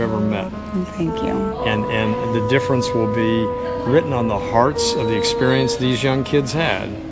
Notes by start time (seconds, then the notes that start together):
0.00 F#3
0.50 G#3
1.04 A3
1.55 B3
4.73 A#3
5.81 G#3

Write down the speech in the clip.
ever met Thank you. and and the difference will be written on the hearts of the experience these young kids had